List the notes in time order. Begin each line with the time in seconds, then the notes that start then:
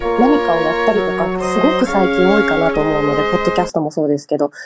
0.00 A#3 F4 A#4 C#5
0.91 F#3 F#4
1.39 C5 D#5
1.84 C#4 G#4 C#5 F5
2.73 G#3 C5 D#5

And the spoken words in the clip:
何かをやったりとかってすごく最近多いかなと思うので、ポッドキャストもそうですけど、